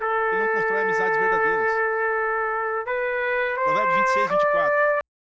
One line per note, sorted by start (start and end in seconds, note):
0.00 2.86 A4
2.86 3.57 B4
3.57 4.28 C5
4.29 5.01 D5